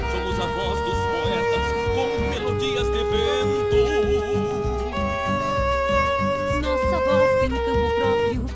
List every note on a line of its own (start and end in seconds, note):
0.00 2.36 A#4
2.38 4.92 G#4
4.92 6.63 C#5
6.63 7.49 C5
7.49 8.33 A#4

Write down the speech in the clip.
Somos a voz dos poetas com melodias de vento. Nossa voz tem campo próprio